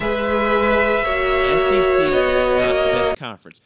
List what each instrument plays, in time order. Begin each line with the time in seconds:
0.00 cello G#3, viola G#4, violin B4 E5
1.02 cello A#3, viola F#4, violin C#5
2.11 cello B3, violin D#5
2.65 cello A#3